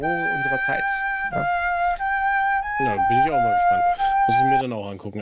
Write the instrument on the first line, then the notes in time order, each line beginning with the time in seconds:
flute
0.02 G5
1.31 F5
1.98 G5
2.61 G#5
2.96 G5
3.30 F5
3.97 G5